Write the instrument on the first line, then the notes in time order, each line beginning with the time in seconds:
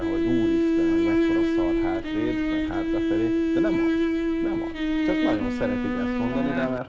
viola
0.00 E4
2.04 D#4
2.72 E4
4.74 D#4
5.39 B3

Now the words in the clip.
hogy úristen, hogy mekkora szar hátvéd, meg hátrafelé, de nem az. Nem az. Csak nagyon szeretik ezt mondani, de mert